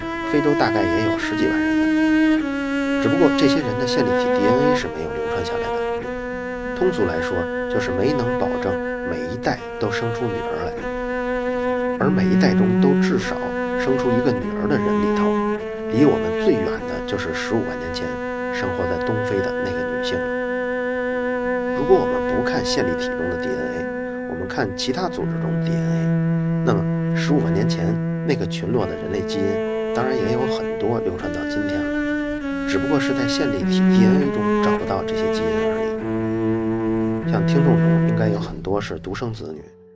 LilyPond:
\new Staff \with { instrumentName = "cello" } { \time 4/4 \tempo 4 = 50 e'4 dis'4 cis'4 b4 | ais4 b2. | ais4 b4 fis4 b4 | gis4 a4 b2~ |
b1~ | b4 e2. | a2 d'4 cis'4 | fis8 gis8 a4 a,4 e4 | }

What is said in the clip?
非洲大概也有十几万人呢，只不过这些人的线粒体 DNA 是没有流传下来的。通俗来说，就是没能保证每一代都生出女儿来。而每一代中都至少生出一个女儿的人里头，离我们最远的就是十五万年前生活在东非的那个女性了。如果我们不看线粒体中的 DNA，我们看其他组织中的 DNA，那么十五万年前。那个群落的人类基因当然也有很多流传到今天了，只不过是在线粒体 DNA 中找不到这些基因而已。像听众中应该有很多是独生子女，